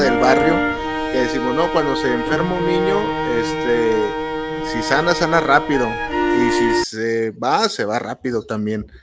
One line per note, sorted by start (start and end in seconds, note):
0.00 0.76 A#3
0.00 0.76 D4
0.00 6.84 A#4
0.00 0.79 F5
0.76 2.28 D#4
0.76 6.09 D#4
0.76 5.71 G5
2.31 4.58 D#3
4.58 6.08 D#4
5.71 6.09 G#5
6.08 6.84 D4
6.08 6.84 F4
6.08 6.84 A#5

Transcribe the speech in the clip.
del barrio, que decimos, no, cuando se enferma un niño, este, si sana, sana rápido, y si se va, se va rápido también.